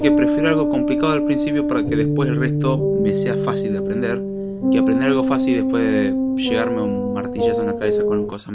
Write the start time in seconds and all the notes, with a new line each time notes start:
0.00 D4
1.87 D3
2.77 G3
4.61 C4
6.44 B3
7.37 A#3
7.80 G#3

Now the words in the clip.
que prefiero algo complicado al principio para que después el resto me sea fácil de aprender, que aprender algo fácil después llegarme un martillazo en la cabeza con cosas